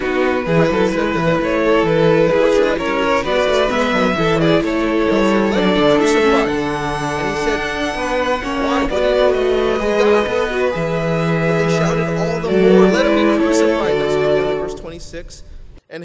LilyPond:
<<
  \new Staff \with { instrumentName = "violin" } { \time 4/4 \tempo 4 = 130 b'2. cis''4 | b'2 cis''4 d''4 | e''4. d''8 cis''2 | d''4 e''4 fis''2~ |
fis''2.~ fis''16 d''8.~ | d''16 dis''2. e''8.~ | e''2. d''4~ | d''4 cis''4 d''2 | }
  \new Staff \with { instrumentName = "violin" } { \time 4/4 fis'4 gis'8 a'8 b'4. a'8~ | a'4 gis'4 ais'4 b'4~ | b'4 a'8 gis'8 a'2~ | a'1~ |
a'4~ a'16 b'4 cis''4 b'8.~ | b'1~ | b'2. a'4 | b'4 a'2. | }
  \new Staff \with { instrumentName = "viola" } { \time 4/4 dis'4 e'2.~ | e'2. fis'4 | b4 e'2. | d'4. cis'8 d'2~ |
d'2~ d'16 cis'4 fis'8.~ | fis'4~ fis'16 gis'4 a'8 fis'8 gis'8.~ | gis'2. fis'4 | e'2 fis'2 | }
  \new Staff \with { instrumentName = "cello" } { \time 4/4 b4 e8 fis8 gis8 e8 a4 | e4 e'8 d'8 cis'4 b8 a8 | gis8 fis8 e4 a4 g4 | fis8 d8 a4 d2~ |
d16 d'4 b4 ais4 b8.~ | b16 a4 gis4 b4 e8.~ | e2. fis4 | gis4 a4 d2 | }
>>